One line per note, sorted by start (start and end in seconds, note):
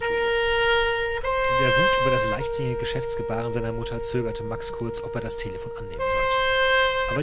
0.00 1.20 A#4
1.23 2.38 C5
2.38 5.98 A#4
5.98 7.18 C5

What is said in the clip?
Julia. In der Wut über das leichtsinnige Geschäftsgebaren seiner Mutter zögerte Max kurz, ob er das Telefon annehmen sollte. Aber